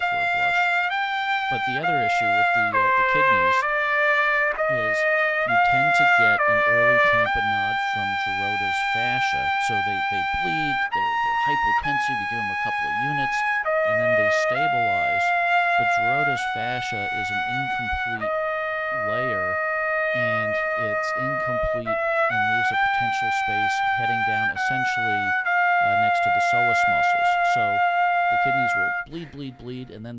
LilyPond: \new Staff \with { instrumentName = "trumpet" } { \time 4/4 \tempo 4 = 66 f''4 g''4 f''4 c''4 | d''4 dis''4 f''4 d''4 | g''1 | ais''4 gis''2 dis''4 |
f''2 fis''2 | dis''1 | e''8 fis''8 g''2 fis''4 | f''1 | }